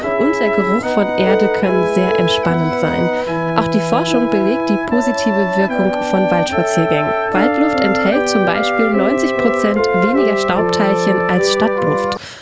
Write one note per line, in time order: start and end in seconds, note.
0.00 0.82 C#4
0.00 0.81 E4
0.00 0.80 G#4
0.00 0.82 E5
0.80 1.23 B3
0.80 1.62 D#4
0.80 4.86 B4
0.80 1.63 F#5
1.23 1.64 A3
1.63 2.06 G#3
1.63 2.86 E4
1.63 2.43 G#5
2.06 2.46 A3
2.43 3.26 B3
2.43 3.24 F#5
2.86 3.25 D#4
3.25 4.06 E3
3.25 5.89 E4
3.25 4.88 G#5
4.06 4.87 E4
4.87 5.68 C#4
4.87 5.68 C#5
4.87 5.69 A5
5.68 6.48 B3
5.68 6.51 D5
5.68 7.31 G5
5.89 6.50 D4
6.48 7.29 C#4
6.48 8.12 A4
6.48 7.31 E5
7.31 7.72 D4
7.31 8.93 D5
7.31 8.11 F5
7.72 8.11 C4
8.11 8.92 B3
8.11 9.74 G4
8.11 8.51 G5
8.54 8.93 F5
8.93 9.34 C4
8.93 11.35 C5
8.93 9.74 E5
9.35 9.75 B3
9.75 10.12 A3
9.75 10.16 F4
9.75 10.14 F5
10.12 10.53 G3
10.12 10.55 G4
10.12 10.54 E5
10.55 11.35 F3
10.55 11.36 A4
10.55 12.17 D5
11.35 12.16 G3
11.35 11.76 G4
11.35 12.16 B4
11.76 12.17 F4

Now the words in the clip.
und der Geruch von Erde können sehr entspannend sein. Auch die Forschung belegt die positive Wirkung von Waldspaziergängen. Waldluft enthält zum Beispiel 90 Prozent weniger Staubteilchen als Stadtluft.